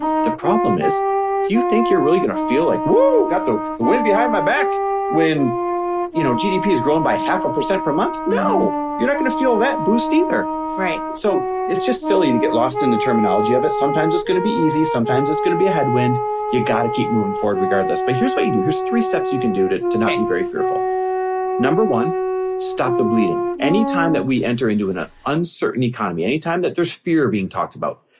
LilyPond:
\new Staff \with { instrumentName = "saxophone" } { \time 4/4 \tempo 4 = 79 dis'8 f'8 g'4 f'4 dis'4~ | dis'4 d'4 g'4 f'4 | dis'2. d'4 | dis'2~ dis'8. fis'4 dis'16~ |
dis'8. gis'2 ais'4 gis'16~ | gis'2. fis'4~ | fis'2 f'4 fis'4~ | fis'2 f'4 cis'4 | }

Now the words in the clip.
The problem is, do you think you're really going to feel like, woo, got the, the wind behind my back when, you know, GDP is growing by half a percent per month? No, mm-hmm. you're not going to feel that boost either. Right. So it's just silly to get lost in the terminology of it. Sometimes it's going to be easy. Sometimes it's going to be a headwind. You got to keep moving forward regardless. But here's what you do. Here's three steps you can do to, to not Okay. be very fearful. Number one, stop the bleeding. Anytime that we enter into an uncertain economy, anytime that there's fear being talked about,